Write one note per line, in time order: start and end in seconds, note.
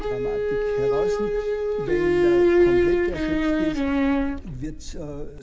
0.00 1.87 G#4
1.87 3.12 F4
3.13 3.74 D#4
3.74 4.37 C#4